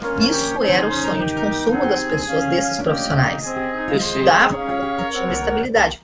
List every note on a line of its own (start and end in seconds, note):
0.00 0.58 A#3
0.00 0.59 C#4
0.00 0.28 F4
0.00 0.58 C#5
0.30 0.59 G4
0.58 0.87 C4
0.58 2.27 D#4
0.58 1.18 G#4
0.58 1.15 C5
0.87 1.14 C#4
1.14 1.70 D#4
1.14 1.71 G4
1.14 1.72 A#4
1.71 2.26 C4
1.71 2.84 G#4
1.71 1.97 F#5
1.97 2.26 G#5
2.26 3.40 C#4
2.26 2.84 C#4
2.26 2.83 F5
2.84 3.41 A#3
2.84 3.41 G4
2.84 4.54 D#5
3.42 3.71 C4
3.42 3.98 C4
3.42 3.99 G#4
3.73 4.00 D#4
3.98 4.54 G#3
3.98 5.10 G#4
3.98 4.51 C5
4.51 5.12 C#4
4.51 5.64 C#5
4.51 5.11 F5
5.10 5.40 C4
5.10 5.65 A#4
5.10 5.65 F#5
5.40 5.65 A#3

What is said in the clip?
Isso era o sonho de consumo das pessoas, desses profissionais. Isso dava tinha uma estabilidade.